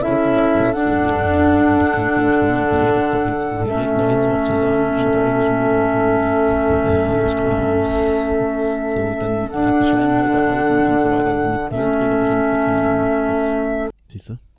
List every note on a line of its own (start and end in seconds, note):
0.00 0.74 C#4
0.00 0.73 E4
0.00 13.90 A4
0.00 0.73 E5
0.73 3.66 D4
0.73 2.20 D4
0.73 3.65 F#5
2.20 3.67 D3
3.67 9.52 A3
3.67 9.52 C#4
3.67 9.50 E5
9.50 10.25 D4
9.50 11.71 D4
9.50 11.69 F#5
10.25 11.71 D3
11.70 13.90 C#4
11.70 13.89 E5
11.76 13.90 A3